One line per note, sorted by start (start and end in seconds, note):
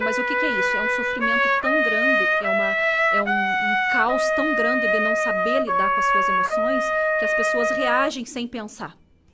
0.00 1.20 B4
1.20 1.60 C#5
1.62 2.43 D#5
2.43 3.24 E5
3.25 4.07 F#5
4.08 5.66 D#5
5.66 6.47 C#5
6.50 8.11 D#5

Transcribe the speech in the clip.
Mas o que, que é isso? É um sofrimento tão grande, é, uma, é um, um caos tão grande de não saber lidar com as suas emoções que as pessoas reagem sem pensar.